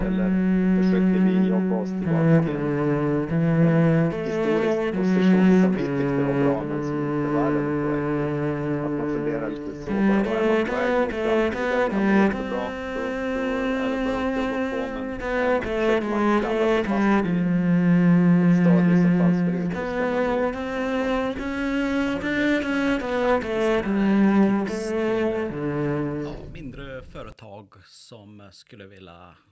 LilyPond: \new Staff \with { instrumentName = "cello" } { \time 4/4 \tempo 4 = 73 fis2~ fis8 e8 d4 | e4 a4 fis4 cis4 | d1 | g8 a8 b8 a8 b8 g8 c'4~ |
c'2~ c'8 b8 a8 gis8 | a8 g8 f2. | b4 c'4 cis'4 d'8 cis'8 | b8 a8 g4 a4 d4 | }